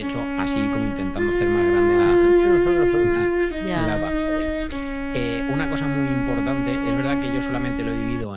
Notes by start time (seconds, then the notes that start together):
0.01 C#4
1.18 F4
3.51 D#4
4.71 C#4